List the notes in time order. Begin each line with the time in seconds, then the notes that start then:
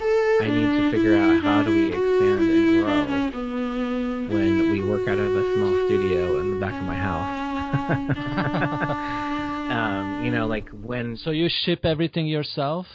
0.00 A4
0.46 D4
0.94 E4
1.42 D4
1.66 E4
1.93 F#4
2.38 E4
2.85 D4
3.05 C#4
3.33 B3
4.30 E4
4.77 F#4
6.68 C#4
8.15 D4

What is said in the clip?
I need to figure out how do we expand and grow when we work out of a small studio in the back of my house. um, you know, like when So you ship everything yourself?